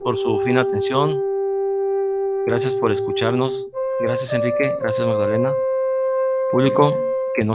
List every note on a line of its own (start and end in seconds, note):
0.00 3.73 G4
3.73 4.26 C5
4.28 4.80 D5
4.80 7.48 C5